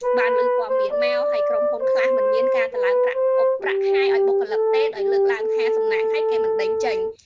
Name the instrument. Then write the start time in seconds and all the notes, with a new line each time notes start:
horn
0.01 B4
0.67 C5
0.90 D5
1.80 C5
2.72 B4
3.13 C5
3.59 G4
4.47 A4
4.95 G4
5.36 A4